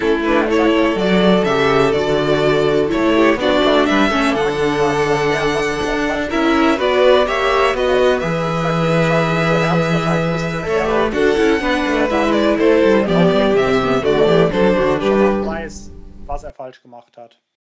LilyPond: <<
  \new Staff \with { instrumentName = "violin" } { \time 4/4 \tempo 4 = 124 a'8 b'8 cis''4 d''4 e''4 | d''2 cis''4 d''4 | e''4 fis''2.~ | fis''4 e''4 d''4 e''4 |
dis''4 e''2.~ | e''2. fis''4~ | fis''4 e''8 d''8 c''4 d''4 | e''4 d''4 c''4 b'4 | }
  \new Staff \with { instrumentName = "violin" } { \time 4/4 e'4 a'2.~ | a'2~ a'8 g'8 fis'4 | b'8 a'2.~ a'8~ | a'4 ais'4 b'4 cis''4 |
b'1~ | b'2 cis''8 b'8 a'4 | b'2 a'4 g'4~ | g'4 fis'8 g'8 a'8 fis'8 g'4 | }
  \new Staff \with { instrumentName = "viola" } { \time 4/4 cis'8 d'8 e'4 fis'4 g'4 | fis'2 e'4 d'4~ | d'8 cis'8 d'2.~ | d'4 e'4 fis'4 g'4 |
fis'4 gis'2.~ | gis'2 a'8 g'8 fis'8 e'8 | d'4 e'2 b4 | c'8 b8 a4 d'2 | }
  \new Staff \with { instrumentName = "cello" } { \time 4/4 a2 fis4 cis4 | d2 a4 b8 a8 | g8 a8 d2. | d'4 cis'4 b4 ais4 |
b4 e2.~ | e2 a4 d'8 cis'8 | b8 a8 gis4 a8 g8 f8 g8 | c4 d8 e8 fis8 d8 g4 | }
>>